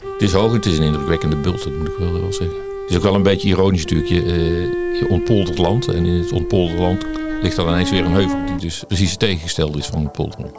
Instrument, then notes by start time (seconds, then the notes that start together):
viola
0.02 G4
3.82 F4
6.65 D#4
7.65 C#4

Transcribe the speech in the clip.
Het is hoog, het is een indrukwekkende bult, dat moet ik wel, wel zeggen. Het is ook wel een beetje ironisch natuurlijk. Je, uh, je ontpoldert land en in het ontpolderde land ligt dan ineens weer een heuvel die dus precies het tegengestelde is van de poldering.